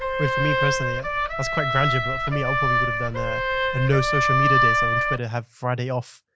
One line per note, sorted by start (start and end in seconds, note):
0.00 1.03 C5
1.03 1.29 D5
1.29 2.31 E5
2.31 3.09 D5
3.14 3.91 C5
3.91 5.18 D5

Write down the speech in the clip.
I mean, for me personally, uh, that's quite grandeur. But for me, I probably would have done a, a no social media day. So on Twitter, have Friday off,